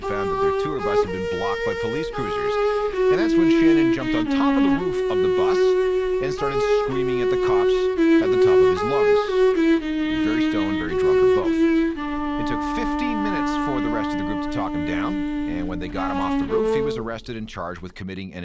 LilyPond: \new Staff \with { instrumentName = "viola" } { \time 4/4 \tempo 4 = 113 g'4. gis'8 ais'2 | gis'4. fis'8 e'4. dis'8 | cis'4 fis'2. | gis'4 fis'2 e'8 fis'8~ |
fis'8 gis'4 fis'8 e'8 dis'4.~ | dis'8 fis'4 e'4 d'4.~ | d'1~ | d'2 cis'4 a4 | }